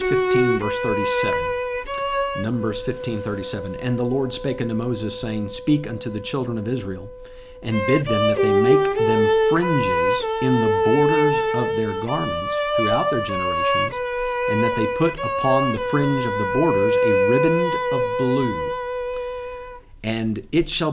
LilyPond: \new Staff \with { instrumentName = "violin" } { \time 4/4 \tempo 4 = 97 fis'4 b'2 cis''4 | b'1~ | b'1~ | b'8 c''8 d''8 g'4 a'4 b'8~ |
b'8 a'2. d''8~ | d''4. cis''4 b'4.~ | b'8 cis''4 b'2~ b'8~ | b'1 | }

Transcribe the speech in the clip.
15, verse 37. Numbers 15, 37. And the Lord spake unto Moses, saying, Speak unto the children of Israel, and bid them that they make them fringes in the borders of their garments throughout their generations, and that they put upon the fringe of the borders a riband of blue. And it shall